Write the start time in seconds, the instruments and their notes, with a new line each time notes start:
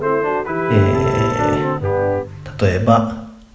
0.00 tuba A3, trombone C4, horn E4, trumpet C5
0.22 trombone D4, horn F#4
0.44 tuba E3, trombone E4, horn G4, trumpet B4
0.67 tuba D3
0.90 tuba C3, trumpet A4
1.15 tuba A2
1.34 tuba D3, trombone D4, horn F#4
1.60 trombone C4
1.80 tuba G2, trombone B3, horn D4, trumpet G4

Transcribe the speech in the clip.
えー、例えば